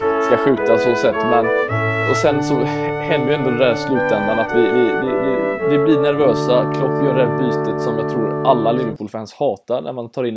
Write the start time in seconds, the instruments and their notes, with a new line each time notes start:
0.00 tuba A3, trombone C#4, horn E4, trumpet A4
0.55 tuba G#3, trombone B3, trumpet B4
1.11 trombone A3, tuba A3, trumpet C#5
1.41 trombone B3, trumpet D5
1.67 tuba A2, trombone C#4, horn A4, trumpet E5
2.25 tuba D3, trombone D4, trumpet F#5
3.38 tuba D4
3.64 tuba C#4
3.92 tuba B3, horn B4, trumpet G5
4.47 tuba A3, horn F#4, trumpet F#5
5.02 tuba G3, horn B4, trumpet E5
5.58 tuba A3, trombone C#4, horn A4
5.90 trumpet D5
6.17 tuba D3, trombone A3, horn F#4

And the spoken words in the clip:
ska skjuta så sett. Men och sen så händer ju ändå det där i slutändan att vi, vi, vi, vi, vi blir nervösa. Klopp gör det där bytet som jag tror alla Liverpool-fans hatar när man tar in